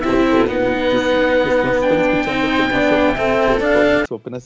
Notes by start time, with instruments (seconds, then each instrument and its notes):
0.00 cello C4, viola E4, horn G4, oboe E5
0.29 horn A4
0.47 cello B3, viola D#4, horn B4, oboe F#5
1.81 viola D4, oboe G5
2.25 cello C4, viola D#4, horn C5
2.70 cello B3, viola D4, horn D5
3.13 cello C4, viola A4, horn E5
3.59 cello D4, horn D5, oboe F5